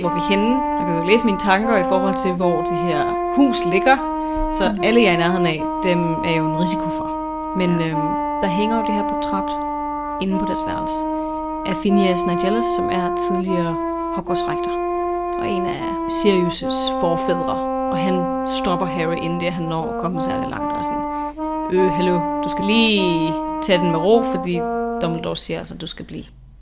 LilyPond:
\new Staff \with { instrumentName = "saxophone" } { \time 4/4 \tempo 4 = 76 d'2 c'4 f'4~ | f'4 dis'4 f'4 dis'4~ | dis'2 d'2~ | d'4 dis'2 f'4~ |
f'4 e'4 f'2 | e'4 c'2.~ | c'4 ais8 c'8 d'4 dis'8 d'8~ | d'4 dis'4 d'8 c'8 ais4 | }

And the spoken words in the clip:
hvor vi er henne. Han kan jo læse mine tanker i forhold til, hvor det her hus ligger. Så mm. alle jeg er i nærheden af, dem er jo en risiko for. Men ja. øhm, der hænger jo det her portræt inde på deres værelse af Phineas Nigellus, som er tidligere Hogwarts-rektor. Og en af Sirius' forfædre. Og han stopper Harry, inden det han når at komme særlig langt. Og sådan, øh, hallo, du skal lige tage den med ro, fordi Dumbledore siger altså, at du skal blive.